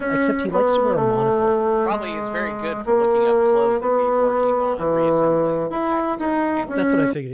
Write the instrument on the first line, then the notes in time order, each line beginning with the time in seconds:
bassoon
0.00 C#4
0.52 B3
0.95 A3
1.89 G#3
2.85 A#3
3.81 B3
4.78 E3
5.70 E4
6.19 D#4
6.68 C#4